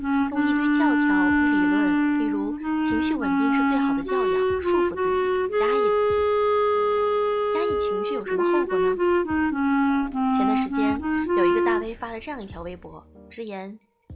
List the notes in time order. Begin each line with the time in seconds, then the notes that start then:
0.00 C#4
0.32 D4
2.60 D#4
3.17 C#4
4.04 F#4
4.61 F4
4.93 F#4
5.49 G#4
8.25 F#4
8.36 F4
8.66 F#4
8.95 F4
9.24 D#4
9.51 C#4
10.11 C4
10.68 C#4
10.99 D#4
11.25 F4